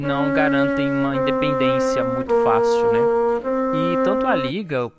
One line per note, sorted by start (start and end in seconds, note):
0.02 1.12 C#4
1.12 2.25 C4
2.27 3.41 A#3
3.43 4.51 C4